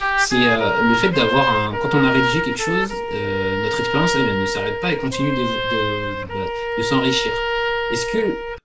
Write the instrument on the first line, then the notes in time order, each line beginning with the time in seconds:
oboe
0.00 G4
0.30 G#4
0.59 A#4
1.12 C5
1.72 A#4
2.58 A4
2.89 A#4
5.11 C5
6.28 A#4